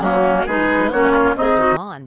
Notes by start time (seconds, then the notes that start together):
0.00 F#3 A#3 C#4 F#4
0.45 G#3 D#4 G#4 B4
0.91 A#3 C#4 F#4 C#5
1.12 F4
1.35 C4 D#4 G#4 D#5
1.58 F#4